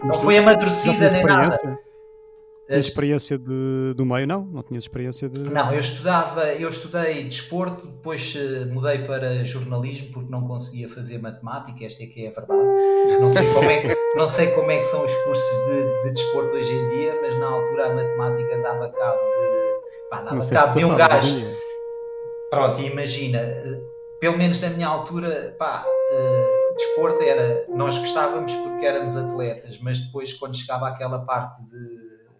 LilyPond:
\new Staff \with { instrumentName = "horn" } { \time 4/4 \tempo 4 = 65 gis'2 a'2~ | a'1~ | a'1~ | a'4. g'4 a'8 ais'8 c''8~ |
c''4. ais'2~ ais'8~ | ais'8 c''4 ais'2~ ais'8~ | ais'1 | c''4 ais'4 f'2 | }